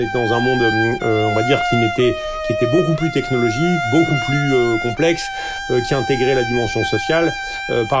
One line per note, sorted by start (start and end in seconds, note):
0.00 0.99 G5
0.99 1.99 F5
1.99 2.98 D#5
2.98 4.96 F5
4.96 7.96 G5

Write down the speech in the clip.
était dans un monde, on va dire qui n'était, qui était beaucoup plus technologique, beaucoup plus complexe, qui intégrait la dimension sociale par